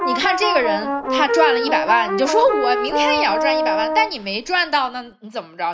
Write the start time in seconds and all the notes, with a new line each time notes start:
0.00 F4
0.21 F#4
0.41 F4
0.62 D#4
0.82 C#4
1.05 C4
1.27 A#4
1.67 D#4
1.87 F4
2.08 G4
2.25 D#4
2.48 G#4
2.90 D4
3.28 D#4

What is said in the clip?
你看这个人，他赚了一百万，你就说我明天也要赚一百万，但你没赚到，那你怎么着？